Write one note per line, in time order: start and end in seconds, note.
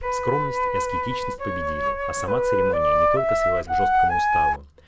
0.01 1.38 B4
1.38 2.27 C#5
2.27 2.72 B4
2.72 3.16 D5
3.16 3.62 E5
3.67 4.09 F#5
4.09 4.54 G#5